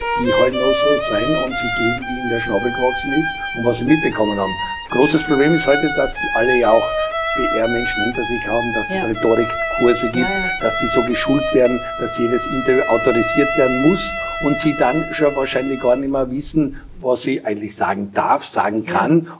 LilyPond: \new Staff \with { instrumentName = "violin" } { \time 4/4 \tempo 4 = 120 ais'8 c''8 d''4 dis''4 f''4 | g''2.~ g''8. gis''16~ | gis''16 ais''4. gis''8 fis''4.~ fis''16~ | fis''16 gis''4 dis''4 e''4 fis''8.~ |
fis''16 gis''2 e''4.~ e''16~ | e''16 fis''4 e''4 dis''4 e''8.~ | e''1~ | e''1 | }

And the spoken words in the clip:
die halt noch so sein und sie geben, wie ihnen der Schnabel gewachsen ist und was sie mitbekommen haben. Großes Problem ist heute, dass sie alle ja auch PR-Menschen hinter sich haben, dass ja. es Rhetorikkurse gibt, ja, ja. dass sie so geschult werden, dass jedes Interview autorisiert werden muss und sie dann schon wahrscheinlich gar nicht mehr wissen, was sie eigentlich sagen darf, sagen kann ja.